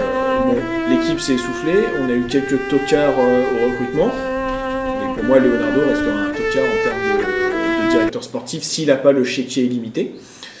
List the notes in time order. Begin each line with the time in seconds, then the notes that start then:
0.00 C4
0.59 E4
1.16 F4
2.30 G4
4.03 C4
5.19 D4
6.34 A4
6.91 G4
7.22 F#4
7.51 E4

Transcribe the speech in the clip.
bon, l'équipe s'est essoufflée, on a eu quelques tocards au recrutement, mais pour moi Leonardo restera un tocard en termes de, de directeur sportif s'il n'a pas le chéquier illimité.